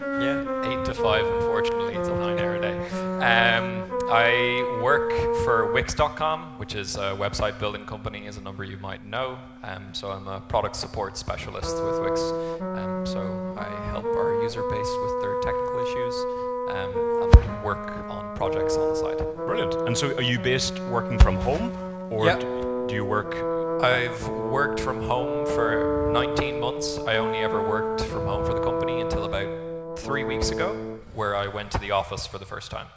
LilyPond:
\new Staff \with { instrumentName = "bassoon" } { \time 4/4 \tempo 4 = 62 cis'8 c'8 ais4 f4 fis4 | b4 ais4 b2~ | b1 | e4 fis4 gis8 ais8 b4~ |
b4. ais8 gis4 dis4 | e4 fis2 b,4 | e4 a,4 d2 | a4 e2 a,4 | }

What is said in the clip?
Yeah, eight to five, unfortunately. It's a nine hour day. Um, I work for Wix.com, which is a website building company, as a number you might know. Um, so I'm a product support specialist with Wix. Um, so I help our user base with their technical issues um, and work on projects on the side. Brilliant. And so are you based working from home, or yep. do you work I've worked from home for 19 months. I only ever worked from home for the company until about three weeks ago, where I went to the office for the first time.